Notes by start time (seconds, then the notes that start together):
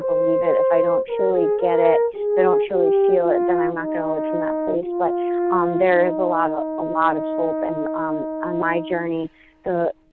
0.00 C5
1.08 A#4
1.33 G#4
1.58 A#4
2.13 G#4
2.68 G4
3.19 F4
3.73 D#4
4.81 F4
5.90 D#4